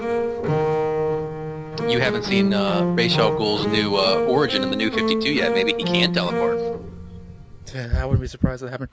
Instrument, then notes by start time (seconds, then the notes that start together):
double bass
0.00 A#3
0.47 D#3
1.78 A#3
2.03 G#3
2.27 G3
2.68 F3
3.13 D#3
3.61 G#3
4.04 A#3
4.47 C4
4.92 A3
5.38 A#3
5.82 F3
6.28 A#3